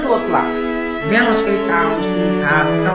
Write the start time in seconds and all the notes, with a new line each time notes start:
0.00 B3 E4 G#4 E5
1.01 A3 C#4 A4
1.47 G#3
1.95 F#3 D4 D5
2.47 E3 E4 G#4